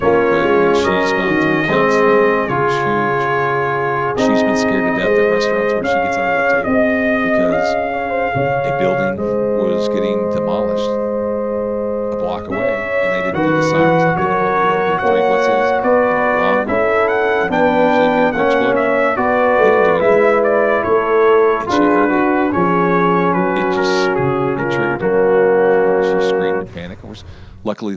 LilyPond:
<<
  \new Staff \with { instrumentName = "trumpet" } { \time 4/4 \tempo 4 = 72 cis''4 dis''2 cis''4~ | cis''4 dis''2 f''4 | dis''4 f''2 dis''4~ | dis''2. e''4 |
fis''4 cis''4 fis''4 d''4 | e''8 fis''8 g''4 fis''8 e''8 d''4 | e''8 d''8 cis''4 b'4 cis''4 | b'8 ais'8 gis'8 ais'8 fis'2 | }
  \new Staff \with { instrumentName = "horn" } { \time 4/4 f'4 ais'8 fis'8 gis'2~ | gis'2 c''4 cis''4 | dis''4. cis''16 c''16 cis''4 c''4~ | c''2. cis''4 |
b'4 ais'4 cis''4 b'4 | a'4 b'4 cis''4 b'4~ | b'4 a'4 gis'8 fis'8 gis'4 | fis'4. f'8 cis'2 | }
  \new Staff \with { instrumentName = "trombone" } { \time 4/4 cis'2 c'4 f'4~ | f'4 dis'4 gis'2~ | gis'1~ | gis'1 |
fis'1 | e'4 d'4 cis'4 fis'4 | e'2 f'8 fis'8 cis'4~ | cis'2 ais2 | }
  \new Staff \with { instrumentName = "tuba" } { \time 4/4 ais8 gis8 fis8 dis8 gis4 cis4~ | cis4 c'4 gis4 cis'4 | c'4 cis'4 cis4 gis4~ | gis2. cis'4 |
dis8 e8 fis4 ais4 b4 | cis'4 b4 ais4 b8 a8 | gis4 a4 d'4 f4 | fis4 cis4 fis2 | }
>>